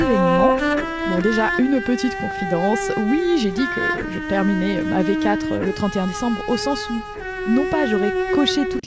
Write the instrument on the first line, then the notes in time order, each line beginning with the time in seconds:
cello
0.00 C4
0.59 D4
0.80 E4
1.21 F4
1.61 G4
3.58 F4
4.01 D#4
5.63 G#4
7.20 F#4